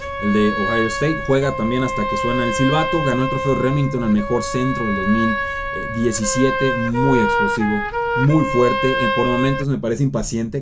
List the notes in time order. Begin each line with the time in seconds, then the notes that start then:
0.00 C#5
1.40 C5
4.16 C#5
6.21 C5
6.93 A#4
7.59 G#4
7.92 A#4
8.28 C5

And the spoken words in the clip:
el de Ohio State, juega también hasta que suena el silbato, ganó el trofeo Remington al mejor centro del 2017, muy explosivo, muy fuerte. Por momentos me parece impaciente.